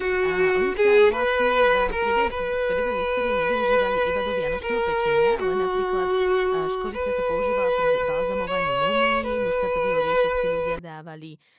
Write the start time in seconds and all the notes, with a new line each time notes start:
0.00 F#4
0.77 G#4
1.12 B4
1.91 A#4
2.30 B4
4.62 A#4
5.39 F#4
6.94 B4
8.47 C#5
9.23 B4